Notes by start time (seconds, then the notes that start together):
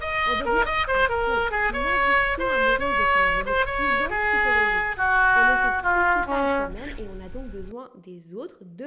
0.00 D#5
0.45 A#4
0.65 D#5
0.87 C5
1.09 A#4
1.50 G#4
1.73 C#5
2.39 C5
2.79 C#5
3.45 C5
3.66 C#5
4.09 G#4
4.96 F#4
5.83 F4
6.26 C#4